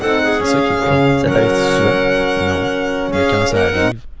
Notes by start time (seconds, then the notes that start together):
0.00 C4 D#4 A4 F#5
0.22 G#4
0.39 C#4
0.46 F5
0.86 C#3
1.26 F#3 A#4 F#5
3.11 C#4 G#4 F5
3.50 A#3 A#4 F#5
3.72 C4 D#4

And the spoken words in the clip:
C'est ça qui est con. Ça t'arrive souvent? Non. Mais quand ça arrive,